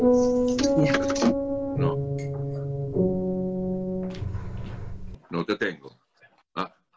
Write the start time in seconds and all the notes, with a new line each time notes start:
0.00 B3
0.59 C#4
1.75 C#3
2.96 F#3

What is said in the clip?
No. No te tengo.